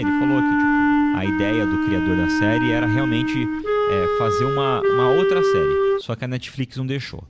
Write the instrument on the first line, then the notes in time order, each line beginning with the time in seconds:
clarinet
0.00 D4
1.21 D#4
3.63 G#4
4.81 G4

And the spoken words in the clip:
Ele falou que, tipo, a ideia do criador da série era realmente é, fazer uma, uma outra série. Só que a Netflix não deixou.